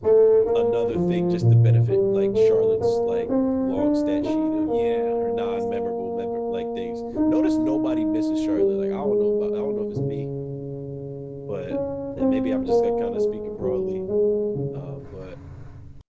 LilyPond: \new Staff \with { instrumentName = "tuba" } { \time 4/4 \tempo 4 = 128 a4 ais4 f4 ais,4 | g4 a4 ais4 c'4 | d'4 dis'4 ais2~ | ais2.~ ais16 dis'8.~ |
dis'2~ dis'16 g4 gis8.~ | gis4~ gis16 cis2~ cis8.~ | cis4 cis'4 c'4 ais4 | gis4 fis4 gis4 cis4 | }